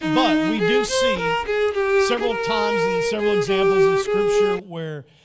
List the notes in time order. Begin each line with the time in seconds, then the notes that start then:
0.01 D#4
0.58 G#4
0.88 C5
1.16 A#4
1.46 G#4
1.74 G4
2.19 G#4
2.28 A#4
3.19 G#4
3.47 G4
4.05 G#4